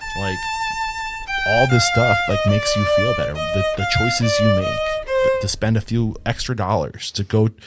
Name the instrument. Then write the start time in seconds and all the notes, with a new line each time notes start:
violin
0.00 A5
1.27 G5
1.69 F5
2.29 D#5
2.48 D5
3.35 D#5
3.78 F5
4.21 D5
4.61 D#5
5.07 C5